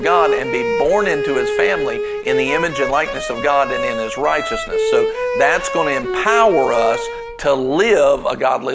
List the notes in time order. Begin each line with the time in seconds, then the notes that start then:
0.00 G#4
0.42 A#4
0.89 G#4
2.24 A4
2.45 B4
2.70 C#5
2.93 D#5
3.04 C#5
3.14 D#5
3.34 C#5
4.24 E5
4.70 A4
5.14 B4
5.58 C#5
6.03 F#4
6.24 G#4
6.49 A#4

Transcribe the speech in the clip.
God and be born into his family in the image and likeness of God and in his righteousness. So that's going to empower us to live a godly